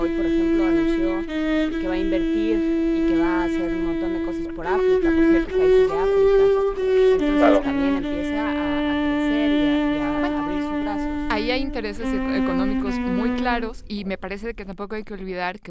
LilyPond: \new Staff \with { instrumentName = "viola" } { \time 4/4 \tempo 4 = 140 e'2. dis'4 | e'1~ | e'2~ e'8. fis'4 e'16~ | e'8. fis'4 g'2 fis'16~ |
fis'8. d'4 cis'4 d'4~ d'16~ | d'1~ | d'1 | c'2 b2 | }